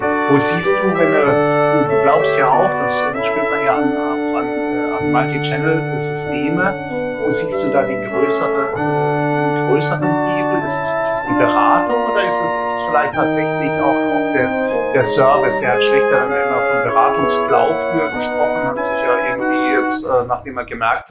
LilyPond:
<<
  \new Staff \with { instrumentName = "trumpet" } { \time 4/4 \tempo 4 = 96 d''4. e''8 fis''4 e''4 | d''4 e''4 fis''2~ | fis''1 | e''2 fis''2 |
a''2. ais''4~ | ais''4 g''2~ g''8 gis''8 | ais''4 gis''4 f''4 cis''4 | fis''2 gis''4 fis''4 | }
  \new Staff \with { instrumentName = "horn" } { \time 4/4 a'4 b'8 cis''8 d''4 cis''4 | b'4 a'2.~ | a'2. b'4~ | b'4 a'2. |
d''4 e''4 d''2~ | d''4 ais'2 c''4 | cis''4 c''4 cis''4 gis'4 | cis''4 b'2. | }
  \new Staff \with { instrumentName = "trombone" } { \time 4/4 fis'4 g'4 a'4. g'8 | fis'4 e'4 d'2~ | d'1~ | d'4 cis'4 d'2 |
fis'4 e'4 f'2~ | f'4 dis'2.~ | dis'4 gis'2 e'4~ | e'4 dis'4 e'4 fis'4 | }
  \new Staff \with { instrumentName = "tuba" } { \time 4/4 d'4 g4 d4 a4 | b4 cis'4 d'2 | d2 d'8 cis'8 b8 a8 | g4 a4 d2 |
d'4 cis'4 d'4 ais4~ | ais4 dis4 dis'8 d'8 c'8 ais8 | gis8 g8 gis4 cis'4. b8 | ais4 b4 cis'4 dis'4 | }
>>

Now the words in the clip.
nicht. Wo siehst du, wenn du, du glaubst ja auch, das äh, spürt man ja an, auch an, äh, an Multi-Channel-Systeme, wo siehst du da den größere, äh, größeren Hebel? Ist es, ist es die Beratung oder ist es, ist es vielleicht tatsächlich auch, auch der, der Service? Der hat schlechter, wenn man immer von Beratungsklau früher gesprochen hat, sich ja irgendwie jetzt, äh, nachdem er gemerkt